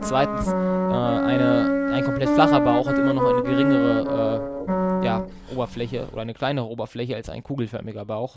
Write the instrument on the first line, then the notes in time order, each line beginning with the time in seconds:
bassoon
0.00 G#3
0.44 F#3
1.01 C#4
2.22 D4
2.84 C#4
3.16 B3
3.42 C#4
4.02 C#3
4.66 F#3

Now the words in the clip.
Zweitens, äh, eine, ein komplett flacher Bauch hat immer noch eine geringere äh, ja, Oberfläche oder eine kleinere Oberfläche als ein kugelförmiger Bauch.